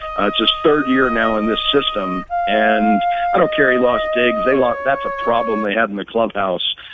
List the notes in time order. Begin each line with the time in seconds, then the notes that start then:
0.00 D#5
2.29 F5
3.40 D#5
4.52 C#5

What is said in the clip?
Uh, it's his third year now in this system. And I don't care. He lost Diggs. They lost. That's a problem they had in the clubhouse.